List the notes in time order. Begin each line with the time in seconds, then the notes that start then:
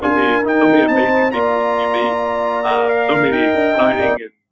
0.00 D4 F4 A#4 G#5
0.43 D#4 G5
0.87 C4 C5 A5
1.31 A#3 F4 D5 A#5
2.65 A#4
2.88 F5
3.30 D#4 D#5 G5
3.54 D4
3.75 C4 D#4
3.99 A#3 D5